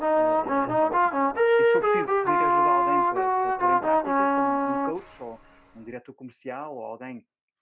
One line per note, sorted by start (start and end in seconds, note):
0.00 0.45 D#4
0.47 0.68 C#4
0.68 0.91 D#4
0.92 1.12 F4
1.12 1.34 C#4
1.36 1.81 A#4
1.82 2.04 G#4
2.07 2.26 G4
2.26 3.15 F4
3.15 3.59 F#4
3.59 3.82 F4
3.82 4.04 D#4
4.04 4.94 C#4